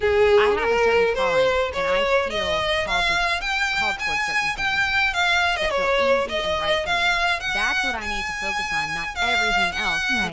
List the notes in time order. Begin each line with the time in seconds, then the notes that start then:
0.00 G#4
0.57 A#4
1.14 C5
1.73 C#5
2.30 D#5
2.87 F5
3.40 G5
3.99 G#5
4.57 G5
5.13 F5
5.56 D#5
5.70 C#5
6.28 D#5
6.86 F5
7.39 F#5
8.01 G#5
9.15 F5
9.72 F#5